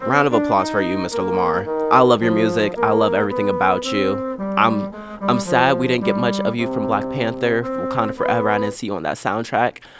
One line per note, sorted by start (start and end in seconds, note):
0.00 0.25 C4
0.30 0.56 D4
0.56 1.11 D#4
1.11 1.64 A#3
1.64 2.18 D#3
2.20 2.74 F3
2.75 3.28 A#3
3.28 3.83 B3
3.83 4.37 C4
4.37 4.91 G3
4.91 5.18 G#3
5.19 5.44 G3
5.44 5.99 F3
6.00 6.55 G3
6.56 7.61 C3
7.61 8.15 C4
8.16 8.71 B3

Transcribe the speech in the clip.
Round of applause for you, Mr. Lamar. I love your music. I love everything about you. I'm I'm sad we didn't get much of you from Black Panther, Wakanda Forever. I didn't see you on that soundtrack.